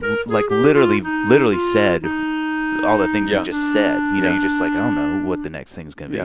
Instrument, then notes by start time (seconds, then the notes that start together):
clarinet
0.01 A#4
0.28 G#4
0.49 G4
0.73 F4
1.01 D#4
1.49 F4
2.01 D#4
3.48 D4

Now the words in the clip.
like, literally, literally said all the things Yeah. you just said. You know, Yeah. you're just like, I don't know what the next thing's going to be.